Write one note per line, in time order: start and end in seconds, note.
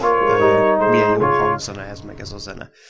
0.00 0.20 A#3
0.00 0.39 F4
0.00 0.80 A#4
0.00 0.79 C#5
0.21 0.39 G#3
0.39 0.78 G3
0.39 1.19 D#4
0.78 1.18 G#3
0.78 1.60 G#4
0.78 1.19 C5
1.20 1.60 C#3
1.20 1.60 F4
1.20 1.60 C#5